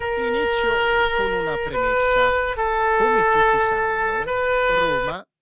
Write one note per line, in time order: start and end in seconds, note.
0.00 1.71 A#4
1.72 2.56 B4
2.56 4.26 A4
4.26 5.12 B4